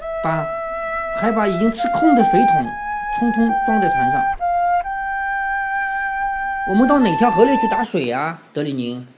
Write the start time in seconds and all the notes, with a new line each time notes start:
0.00 E5
1.77 F5
2.18 G5
2.63 G#5
3.48 G5
4.39 F5
4.83 G5
6.99 A5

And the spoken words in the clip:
把还把已经吃空的水桶通通装在船上。我们到哪条河里去打水呀，德里宁？